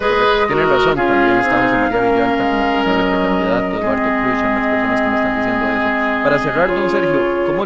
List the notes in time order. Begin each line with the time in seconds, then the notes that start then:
0.00 G#3 G#4 B4 D#5
0.48 F#4 A#4
0.95 C#4 F4 G#4 F5
1.42 C4 D#4
1.90 A#3 C#4 A#4
2.37 G#3
2.84 F#3 D#5
3.81 G#3 C4 G#4
6.65 C#3 F4 C#5